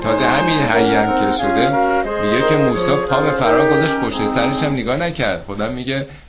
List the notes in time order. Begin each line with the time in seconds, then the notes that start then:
0.00 G#3 D#4 C5 G#5
0.71 A#3 C#4 A#4 F#5
1.03 C4 D#4
1.37 C#4 F4 G#4 F5
1.71 F#4 A#4
2.03 G#3 G#4 C5 D#5
2.39 D#3
2.73 F3 C#5
3.07 C#3 F4 C5
3.41 D#3 D#4 G4 A#4
3.76 C#4
4.09 G#2 C4 D#4 G#4